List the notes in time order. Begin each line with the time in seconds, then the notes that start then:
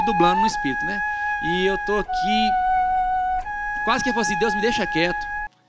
0.00 G#5
0.33 A5
0.51 G#5
2.06 F#5
3.44 G#5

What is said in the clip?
dublando no espírito, né? E eu estou aqui, quase que ele falou assim: Deus me deixa quieto.